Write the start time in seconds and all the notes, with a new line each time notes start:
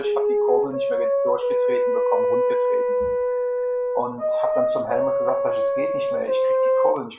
0.00 G#4
0.70 C#5
1.39 B4
4.18 D#5
4.87 C#5
6.27 C5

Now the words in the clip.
Ich habe die Kurbel nicht mehr durchgetreten bekommen, rundgetreten. Und habe dann zum Helmut gesagt, es geht nicht mehr, ich krieg die Kurbel nicht